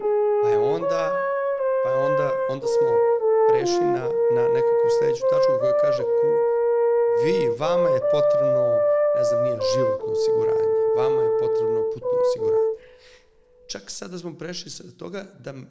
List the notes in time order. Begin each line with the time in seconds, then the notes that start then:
0.00 G#4
0.79 C#5
1.58 C5
2.61 A#4
3.19 A4
3.60 F4
4.01 A#4
5.20 C5
5.59 D5
5.98 A#4
7.61 C5
8.01 D5
9.59 C5
9.99 A4
12.01 B4
12.37 A4